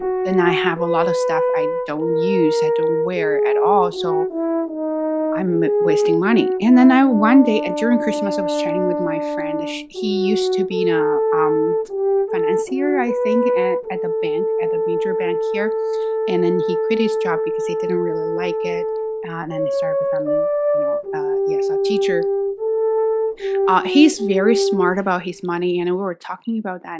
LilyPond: \new Staff \with { instrumentName = "horn" } { \time 4/4 \tempo 4 = 77 fis'4 b'4. ais'4. | gis'4 fis'8 e'8 dis'4 gis'4 | fis'8 e'8 d'2.~ | d'8. fis'4 a'4. g'8 a'16~ |
a'16 fis'8 b'4 a'2~ a'16~ | a'1~ | a'4 cis''4 d''4 g'4~ | g'4 a'4 g'8 fis'8 g'4 | }